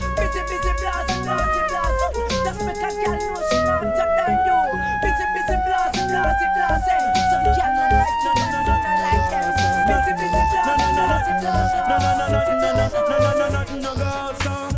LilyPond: \new Staff \with { instrumentName = "flute" } { \time 4/4 \tempo 4 = 142 cis''2. dis''4 | cis''8 c''8 ais'8 c''8 gis'2 | dis''4 e''4 fis''4 gis''4~ | gis''4 fis''4 g''2 |
fis''2 g''4 ais''4 | a''2 g''2 | a''2~ a''8 g''8 fis''4~ | fis''4 e''4. d''4. | }